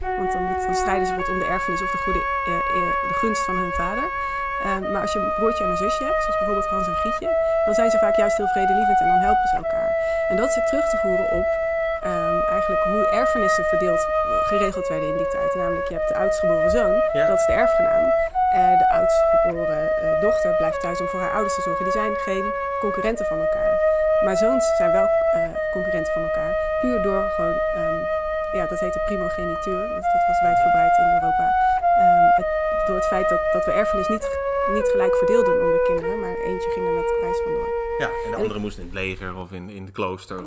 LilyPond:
\new Staff \with { instrumentName = "flute" } { \time 4/4 \tempo 4 = 50 fis'4 cis''2. | dis''2 e''4 fis''4 | e''2 dis''2~ | dis''16 cis''4 dis''4 e''4 fis''8 e''16~ |
e''16 dis''4 cis''2 dis''8.~ | dis''16 e''4 dis''2~ dis''8.~ | dis''4 f''4 fis''8 f''8 dis''4~ | dis''8 cis''8 b'4 ais'2 | }